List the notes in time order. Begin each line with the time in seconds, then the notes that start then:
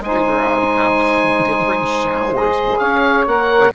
0.00 G#3 D#4 C5 G#5
2.34 G#4 D#5
2.78 C#4 C#5 F5
3.26 A#3 A#4 F#5